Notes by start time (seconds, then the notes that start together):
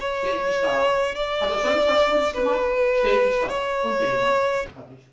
0.00 C#5
1.15 D5
2.33 B4
3.48 C#5